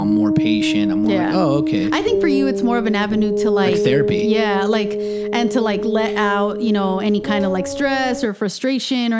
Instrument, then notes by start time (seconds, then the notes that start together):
tuba
0.00 D#4
2.06 G3
3.11 G#3
7.23 C#4